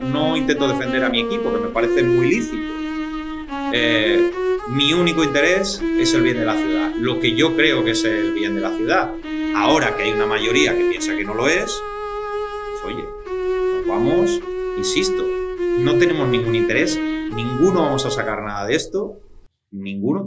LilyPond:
\new Staff \with { instrumentName = "viola" } { \time 4/4 \tempo 4 = 104 c'4 cis'8 c'8 ais4 f'4 | dis'2 cis'8 dis'8 f'8 fis'8 | gis'2 e'4 dis'4 | e'1 |
dis'4 gis'4 fis'8 f'8 dis'8 gis'8~ | gis'2. fis'4 | f'4 fis'2 f'4 | fis'8 f'8 dis'4 gis'2 | }